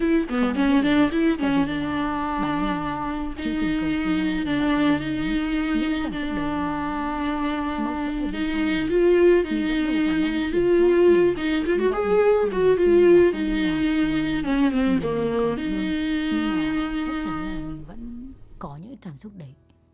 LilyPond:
\new Staff \with { instrumentName = "viola" } { \time 4/4 \tempo 4 = 108 e'8 b8 cis'8 d'8 e'8 cis'8 d'4~ | d'2 dis'2 | d'4 dis'2 d'4~ | d'2. dis'4 |
f'4 dis'2 f'4~ | f'8 dis'8 f'16 fis'16 gis'4 fis'8 f'4 | dis'2 cis'8 c'8 ais4 | dis'1 | }